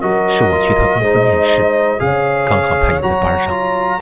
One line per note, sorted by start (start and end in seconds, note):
0.00 0.98 F#3
0.00 0.51 F#4
0.00 1.00 A#4
0.00 2.00 D#5
0.51 1.01 F4
0.98 1.98 G#3
0.98 1.99 D#4
0.98 2.01 C5
1.99 3.00 C#3
1.99 2.99 G#4
1.99 4.00 C#5
1.99 3.00 F5
3.02 4.00 F#3
3.02 3.50 F#4
3.02 4.00 A#5
3.50 4.00 F4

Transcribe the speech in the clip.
是我去他公司面试，刚好他也在班上，